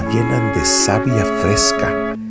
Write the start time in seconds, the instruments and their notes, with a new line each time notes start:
0.00 bassoon C#4, clarinet E4, oboe G#4, flute C#5
0.52 clarinet F#4
1.06 clarinet G#4, oboe C#5, flute E5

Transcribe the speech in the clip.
llenan de savia fresca